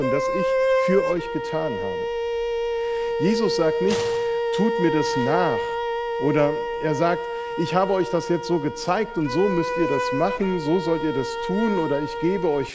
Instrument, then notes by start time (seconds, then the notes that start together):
violin
0.00 C5
1.17 A#4
9.24 B4
10.42 A#4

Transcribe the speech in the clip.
und das ich für euch getan habe. Jesus sagt nicht, tut mir das nach. Oder er sagt, ich habe euch das jetzt so gezeigt und so müsst ihr das machen, so sollt ihr das tun oder ich gebe euch